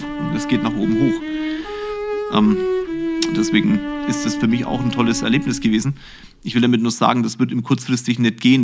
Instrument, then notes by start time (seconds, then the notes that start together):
viola
0.00 D4
0.82 E4
1.20 D#4
1.64 G#4
2.44 F#4
2.86 E4
3.67 D4
4.48 C#4